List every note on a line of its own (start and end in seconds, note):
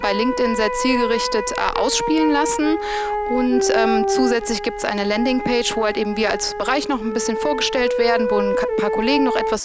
0.00 1.72 B4
1.73 2.60 A#4
2.60 3.47 G#4
3.48 4.35 G4
4.36 6.97 G#4
6.97 7.83 A4
7.83 8.68 B4
8.68 9.55 A4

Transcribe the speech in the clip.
bei LinkedIn sehr zielgerichtet äh, ausspielen lassen. Und ähm, zusätzlich gibt es eine Landingpage, wo halt eben wir als Bereich noch ein bisschen vorgestellt werden, wo ein paar Kollegen noch etwas